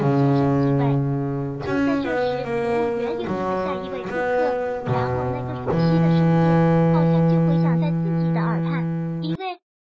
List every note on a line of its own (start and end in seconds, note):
0.00 1.62 C#3
1.65 2.04 C#4
2.04 2.44 B3
2.44 3.25 A#3
3.27 4.08 F#3
4.09 4.87 B3
4.87 5.68 B2
5.71 9.35 E3